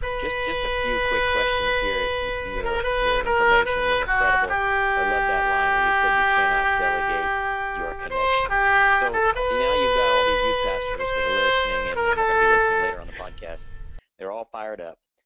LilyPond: \new Staff \with { instrumentName = "oboe" } { \time 4/4 \tempo 4 = 148 b'1~ | b'2~ b'8 ais'8 b'4 | ais'4 b'4 fis'4 g'4~ | g'1~ |
g'1 | c''4 g'4. a'8 b'4~ | b'2. c''4~ | c''4. ais'8 a'2 | }